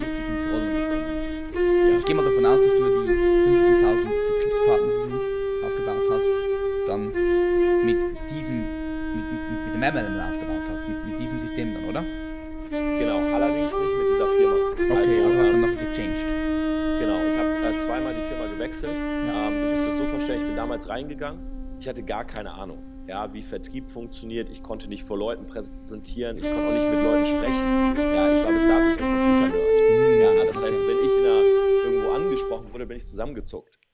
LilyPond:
\new Staff \with { instrumentName = "viola" } { \time 4/4 \tempo 4 = 59 dis'4. f'8 g'4 f'4 | gis'4 g'2 f'4 | dis'1~ | dis'8 d'4 g'4 f'4 dis'8~ |
dis'2~ dis'8 d'4.~ | d'8 c'2.~ c'8~ | c'2 d'4 c'8 d'8 | e'8 c'8 a'4 g'2 | }